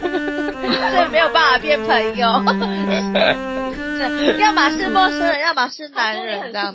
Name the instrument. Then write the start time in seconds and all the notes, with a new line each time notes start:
cello
0.00 D4
0.53 C4
1.07 A#3
1.60 A3
2.13 G3
3.19 C4
3.75 D4
4.26 D#4
4.83 D4